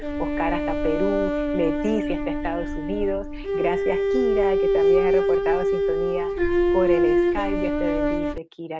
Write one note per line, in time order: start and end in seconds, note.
0.00 3.44 D4
3.44 6.37 G4
6.37 7.35 F4
7.35 8.33 D4